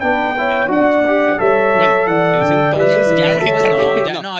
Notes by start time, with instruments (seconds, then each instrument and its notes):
0.00 tuba B3, trombone D4, horn B4, trumpet G5
0.37 trombone E4, horn C#5
0.68 tuba D4, trombone F#4, horn D5, trumpet F#5
1.07 trombone G4
1.38 tuba G3, trombone A4, horn C#5, trumpet E5
1.73 tuba F#3
2.06 tuba E3, horn D5, trumpet F#5
2.40 tuba D3, trumpet G5
2.74 tuba G3, trombone B4, trumpet E5
3.06 tuba E3
3.39 tuba A3, trombone A4, horn C#5
3.77 trombone G4